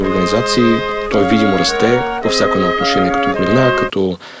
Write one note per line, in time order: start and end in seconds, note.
0.00 1.09 G#3
0.00 1.66 G#4
0.00 1.09 C5
0.00 1.11 D#5
1.09 1.65 C#4
1.09 2.20 C#5
1.09 1.66 F5
1.66 1.94 G#3
1.66 2.21 A#4
1.66 2.21 F#5
1.94 2.22 A#3
2.21 2.77 C4
2.21 3.60 G#4
2.21 2.76 D#5
2.21 3.06 D#5
2.78 3.32 C#4
2.78 3.33 F5
3.08 3.34 C#5
3.32 3.88 G#3
3.32 3.90 C5
3.32 3.88 D#5
3.60 3.87 F#4